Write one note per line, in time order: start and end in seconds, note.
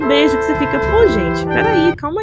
0.00 0.98 A3
0.00 1.46 E4
0.00 0.96 A4
0.00 1.47 C5
0.96 1.94 E3
0.96 1.94 G4
1.46 1.94 D4
1.46 1.94 G5